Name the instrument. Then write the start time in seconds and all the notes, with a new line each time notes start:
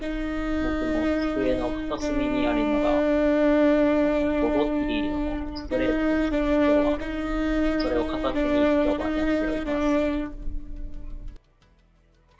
viola
0.00 D#4
1.99 D4
5.71 D#4
6.31 D4
7.00 D#4
8.33 D4
8.99 D#4
9.65 D4